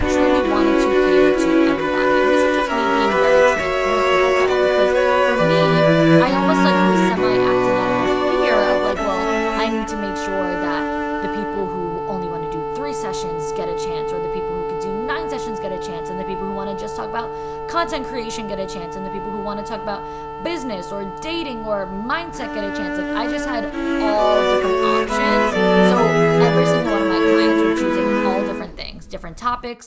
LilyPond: <<
  \new Staff \with { instrumentName = "violin" } { \time 4/4 \tempo 4 = 67 b'2. e''4~ | e''4 d''8 cis''8 d''4 cis''4 | b'4 d''4 e''4 fis''4~ | fis''1~ |
fis''1~ | fis''1~ | fis''1 | e''8 d''8 e''8 d''8 cis''4 b'4 | }
  \new Staff \with { instrumentName = "violin" } { \time 4/4 fis'2 b'4 ais'8 b'8 | cis''4 b'2 ais'4 | fis'2 a'2~ | a'1~ |
a'1~ | a'1~ | a'2. d''8 cis''8 | b'8 a'8 gis'4 e'2 | }
  \new Staff \with { instrumentName = "viola" } { \time 4/4 d'8 e'8 fis'8 e'8 fis'4 g'4 | fis'2 g'8 e'8 cis'8 d'16 e'16 | d'2 cis'4 d'4~ | d'1~ |
d'1~ | d'1~ | d'2~ d'8 e'8 fis'4 | b2 a4 b4 | }
  \new Staff \with { instrumentName = "cello" } { \time 4/4 b8 cis'8 d'8 cis'8 d'4 cis'8 b8 | ais4 b4 e4 fis4 | b,4 b4 a4 d'4~ | d'4 d2.~ |
d1~ | d1~ | d4 d'4. cis'8 b8 a8 | gis8 fis8 e4 a4 gis4 | }
>>